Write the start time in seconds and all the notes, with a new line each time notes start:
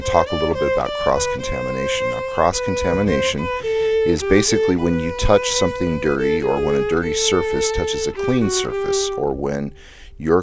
0.00 C5
0.26 D5
0.54 C5
0.85 D5
1.12 B4
1.39 C5
2.52 B4
3.06 C5
3.37 B4
3.62 A4
4.20 G4
4.47 A4
4.78 B4
6.17 A4
6.41 G#4
7.02 A4
8.16 G4
8.41 F#4
8.69 G4